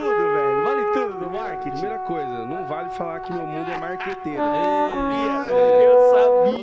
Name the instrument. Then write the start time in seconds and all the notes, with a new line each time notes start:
trombone
0.00 G#4
1.09 F#4
4.36 D4
4.91 C#4
5.46 B3